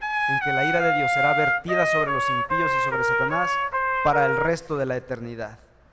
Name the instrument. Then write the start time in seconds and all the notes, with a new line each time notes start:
trumpet
0.00 G#5
0.41 F#5
0.80 F5
1.67 D#5
2.06 C#5
2.49 C5
2.91 A#4
3.29 C#5
3.72 C5
4.12 A#4